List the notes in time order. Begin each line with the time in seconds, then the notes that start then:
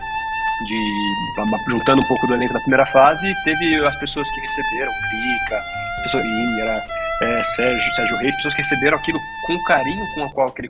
0.00 A5
0.69 A#5
1.34 A5
2.69 G5
4.16 A5
4.80 G5
5.50 F5
6.88 E5
7.55 F5
8.23 G5
8.94 A5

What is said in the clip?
de juntando um pouco do elenco da primeira fase, teve as pessoas que receberam, Crica, pessoas, Ingra, é, Sérgio, Sérgio Reis, pessoas que receberam aquilo com o carinho com o qual aquele